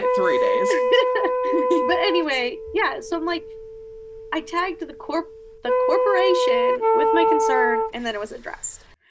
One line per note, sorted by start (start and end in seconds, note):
0.00 2.25 B4
2.25 5.65 A4
5.65 6.78 B4
6.78 7.91 A4